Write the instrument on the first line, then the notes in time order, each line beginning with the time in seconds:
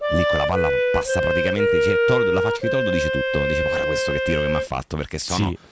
clarinet
0.00 D5
0.52 B4
1.05 C5
1.56 A#4
2.61 C5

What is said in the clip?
Lì quella palla passa praticamente, cioè, Toldo- la faccia di Toldo dice tutto, dice guarda questo che tiro che mi ha fatto perché sono